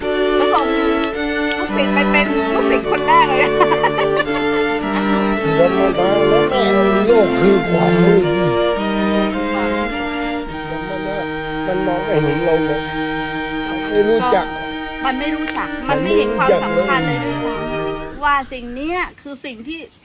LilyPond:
<<
  \new Staff \with { instrumentName = "violin" } { \time 4/4 \tempo 4 = 106 d''4 e''4 fis''4 e''4~ | e''4 d''2~ d''8 f''8~ | f''8 e''2 d''4 e''8~ | e''8 f''2 d''4 dis''8~ |
dis''8 f''2 g''4.~ | g''1~ | g''1~ | g''4 f''4. dis''4. | }
  \new Staff \with { instrumentName = "violin" } { \time 4/4 a'2. b'4 | a'8 g'8 fis'2 g'8 a'8~ | a'8 ais'4 a'8 g'8 f'4 g'8~ | g'8 f'4 a'4 ais'4.~ |
ais'8 c''4 ais'2~ ais'8~ | ais'1~ | ais'1 | c''2 ais'2 | }
  \new Staff \with { instrumentName = "viola" } { \time 4/4 fis'4 e'4 d'2 | cis'4 a2~ a8 d'8~ | d'4. cis'4 a4 ais8~ | ais8 c'4 f'2 dis'8~ |
dis'4. d'4 dis'4.~ | dis'1~ | dis'1~ | dis'2 d'4 g'4 | }
  \new Staff \with { instrumentName = "cello" } { \time 4/4 d'4 cis'4 d'4 g4 | a4 d2.~ | d8 g4 a4 d4 g8~ | g8 a4 f4 ais4 g8~ |
g8 gis4 ais4 dis4.~ | dis1~ | dis2 dis'4. d'8 | c'8 ais8 gis4 ais4 dis4 | }
>>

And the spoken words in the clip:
แล้วส่งลูกศิษย์ไปเป็นลูกศิษย์คนแรกเลยธรรมดานะแม่โลกคือความมืดโลกคือความมืดธรรมดามันมองไม่เห็นเราหรอกเจ้ามันค่ะไม่รู้จักถูต้องมันไม่รู้จัก มันมันไม่ไม่เห็นความรู้จักสำคัญเลยเลยด้วยซ้ำว่าสิ่งเนี้ยคือสิ่งที่